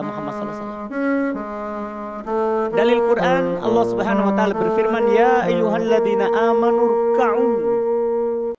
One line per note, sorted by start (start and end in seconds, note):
0.00 0.89 G#3
0.89 1.33 C#4
1.33 2.24 G#3
2.25 2.70 A3
2.71 3.16 A#3
3.17 3.60 F3
3.60 4.06 A#2
4.06 4.52 G3
4.52 4.97 A3
4.97 5.41 A#3
5.41 5.85 F3
5.85 8.55 A#3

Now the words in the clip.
Muhammad SAW. Dalil Quran Allah Subhanahu wa taala berfirman ya ayyuhalladzina amanu ruk'u